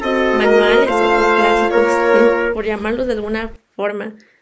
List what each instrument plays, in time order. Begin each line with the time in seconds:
0.00 bassoon C4, horn F#4, trumpet A4, violin D#5
0.41 bassoon A#3, trumpet A#4
0.85 bassoon A3, horn F4, trumpet C5, violin F5
1.70 bassoon A#3, trumpet A#4, violin C#5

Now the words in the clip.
manuales o, o clásicos, ¿no? Por llamarlos de alguna forma.